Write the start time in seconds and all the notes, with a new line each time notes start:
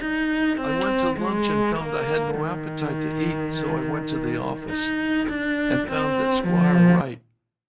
0.00 D#4
0.57 C4
1.17 G#3
1.76 A#3
2.34 D#3
4.68 D#4
5.28 D4
5.88 C4
6.44 F3